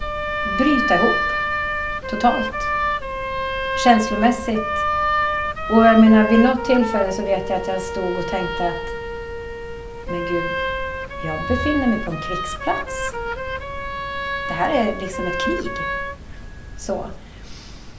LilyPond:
\new Staff \with { instrumentName = "oboe" } { \time 4/4 \tempo 4 = 119 d''1 | c''4 d''4 c''2~ | c''4 d''2 dis''4 | c''4 ais'8 a'8 ais'2~ |
ais'1 | c''2 cis''2 | dis''4 cis''8 c''8 ais'8 c''8 cis''4~ | cis''2 c''4 cis''4 | }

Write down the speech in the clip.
bryta ihop totalt. Känslomässigt. Och jag menar, vid något tillfälle så vet jag att jag stod och tänkte att men gud, jag befinner mig på en krigsplats. Det här är liksom ett krig. Så.